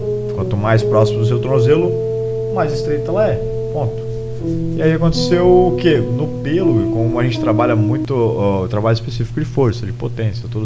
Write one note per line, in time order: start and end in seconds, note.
0.00 0.37 G#3
0.39 0.75 F#3
0.76 1.47 G#3
1.47 4.40 A3
4.40 5.13 E3
5.13 6.59 B3
6.59 7.32 E4
7.33 8.05 D#4